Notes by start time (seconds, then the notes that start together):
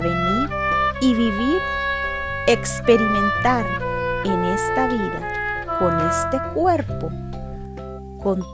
0.00 E5
0.49 D5
0.94 C#5
2.83 D5
3.57 C#5
3.80 B4
4.26 A4
5.20 G#4
5.65 E4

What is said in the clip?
venir y vivir, experimentar en esta vida, con este cuerpo, con